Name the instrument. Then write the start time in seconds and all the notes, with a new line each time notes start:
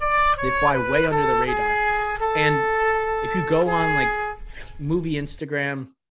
oboe
0.00 D5
0.37 C#5
0.73 B4
1.10 A4
1.46 G#4
2.19 A4
3.66 G#4